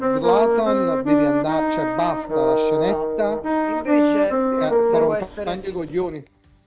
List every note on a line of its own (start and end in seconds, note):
0.00 0.21 C4
0.22 0.63 A#3
0.63 1.04 C4
1.04 1.45 D4
1.46 2.28 D#4
2.28 3.42 D#3
3.43 3.84 D#4
3.85 4.27 D4
4.29 4.69 C4
4.69 5.10 A#3